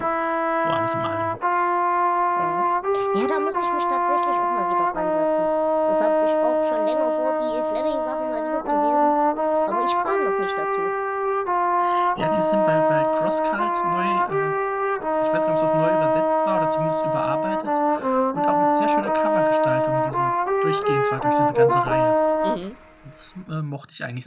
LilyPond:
\new Staff \with { instrumentName = "trombone" } { \time 4/4 \tempo 4 = 85 e'2 f'2 | g'4 f'2 dis'4~ | dis'1~ | dis'16 d'4 dis'8 f'8 g'4.~ g'16~ |
g'16 f'4 dis'2 f'8.~ | f'16 g'4 dis'2~ dis'8.~ | dis'4 d'8 c'8 d'4 dis'4~ | dis'8 f'8 g'8 gis'8 d'8 ais16 f'16 dis'4 | }